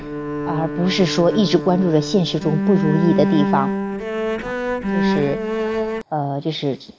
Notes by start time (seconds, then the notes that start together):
0.00 D3
2.40 G3
3.99 A3
4.41 B3
4.83 G3
5.22 A3